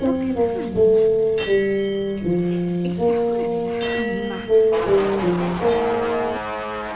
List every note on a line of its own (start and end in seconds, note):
0.00 0.35 C4
0.35 0.73 A#3
0.75 1.46 A3
1.46 2.21 G3
2.24 2.98 F3
2.98 4.47 A#3
4.47 4.85 A3
4.86 5.21 G3
5.21 5.59 F3
5.61 6.36 A#3